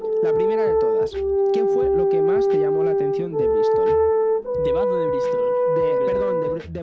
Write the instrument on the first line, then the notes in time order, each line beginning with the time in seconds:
horn
0.00 A4
1.12 G4
3.31 A4
4.44 B4